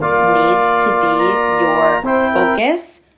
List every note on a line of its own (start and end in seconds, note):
0.00 2.02 A#3
0.00 2.03 F4
0.00 2.02 D5
0.00 1.16 F5
1.18 2.04 A#5
2.02 2.59 C4
2.02 2.59 E4
2.02 2.31 C5
2.02 2.59 G5
2.33 2.59 A#4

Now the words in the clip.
needs to be your focus